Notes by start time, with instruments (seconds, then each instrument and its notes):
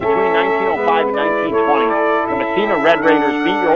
0.00 tuba A3, saxophone C#4 A4, trumpet E5
0.73 tuba G#3, saxophone B3 B4
1.13 saxophone E4, trumpet D5
1.49 tuba A3, saxophone A4, trumpet C#5
1.89 trumpet D5
2.27 tuba C#4, trumpet E5
3.01 saxophone D4, tuba D4, trumpet F#5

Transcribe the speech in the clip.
between 1905 and 1920, the Massena Red Raiders beat your